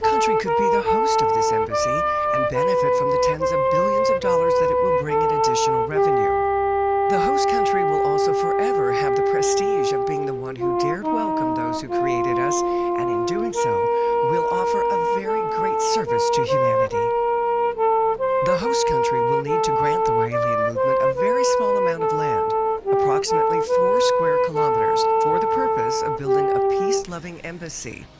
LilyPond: \new Staff \with { instrumentName = "saxophone" } { \time 4/4 \tempo 4 = 71 a'8 ais'8 a'4 d''4 b'4 | c''4 b'4 a'4 g'4~ | g'1~ | g'8 f'8 dis'4 f'2 |
ais'2 a'4 ais'8 c''8 | ais'4 a'8 c''8 ais'4 a'4 | d''8 c''8 b'4 a'4 g'8 a'8 | b'4 a'2 g'4 | }